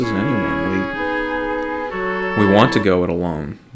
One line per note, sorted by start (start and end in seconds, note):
0.00 0.95 C#4
0.00 0.91 E4
0.00 1.89 G#4
0.00 0.94 C#5
0.91 1.91 B3
0.91 1.86 D#4
0.91 1.90 G#4
1.88 2.85 F#3
1.88 2.36 F#4
1.88 2.85 A4
1.88 2.85 C#5
2.40 2.85 E4